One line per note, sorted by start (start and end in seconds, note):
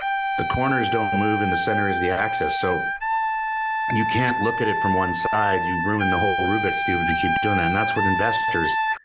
0.00 3.00 G5
3.00 5.99 A5
5.99 7.95 G5
7.95 8.95 A5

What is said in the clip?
The corners don't move, and the center is the axis. So you can't look at it from one side. You ruin the whole Rubik's cube if you keep doing that. And that's what investors